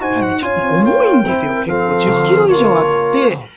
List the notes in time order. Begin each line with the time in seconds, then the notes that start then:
0.00 D#4 F#4 C5 G#5
0.22 F#5
0.41 C#4 F4 C#5 G#5
0.61 C4
0.83 A#3 G5
1.25 C4 E4 C5
1.46 A#4
1.66 F3 C4 A4 F5
2.47 A#3 F4 A#4 C#5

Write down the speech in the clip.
ただね、ちょっとね、重いんですよ、結構。10キロ以上あって、